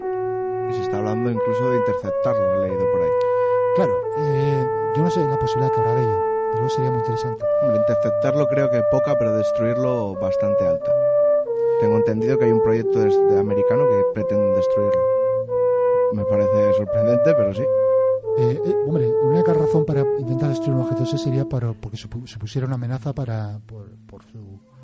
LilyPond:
\new Staff \with { instrumentName = "horn" } { \time 4/4 \tempo 4 = 89 fis'2 b'4 cis''4 | b'2 a'2~ | a'2. d''4~ | d''2. cis''4 |
d''4 ais'4 a'4 g'4 | b'4 c''2 b'4 | c''4 d''4 c''4 a'8 gis'8 | a'4. gis'8 e'2 | }